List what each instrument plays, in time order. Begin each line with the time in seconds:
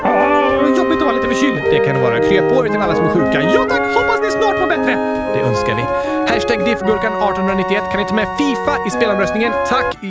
0.00 tuba B3, trombone D4, horn G4, trumpet D5
0.54 trombone C4, tuba C4, trumpet D#5
1.60 tuba G3, trombone A#3, horn A#4
2.12 tuba D#3, horn G4
2.63 tuba G#3, trombone G#3, horn D#4, trumpet C5
2.88 tuba A#3, trumpet C#5
3.16 tuba C4, horn G#4, trumpet D#5
3.41 trombone D#4
3.67 trombone C#4, tuba C#4, trumpet F5
4.20 trumpet D#5
4.72 tuba C4, trombone D#4, trumpet G#5
5.23 tuba G#3, horn C5
5.53 trombone F4
5.79 tuba C#4, horn C#5
6.03 tuba D#4, trombone F#4
6.29 tuba F4, trombone G#4
6.57 tuba C#4
6.79 tuba F#3, trombone F#4, trumpet A#5
8.37 horn A#4
8.89 tuba B3, horn D#5, trumpet G#5
9.43 tuba C#4, trombone F4, horn C#5
9.70 horn B4